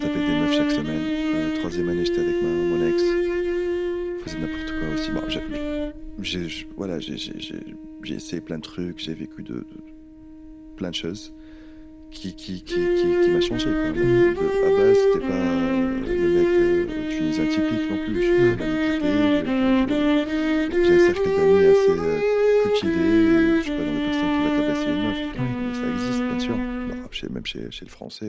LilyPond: \new Staff \with { instrumentName = "viola" } { \time 4/4 \tempo 4 = 71 d'4 dis'4 f'2~ | f'4 dis'4. d'8 dis'4~ | dis'1~ | dis'2. f'4 |
dis'8 f'8 g'4 c'4 f'4 | dis'4. f'8 dis'8 d'8 c'8 d'8 | dis'8 f'8 g'4 gis'4 e'4 | d'2 b2 | }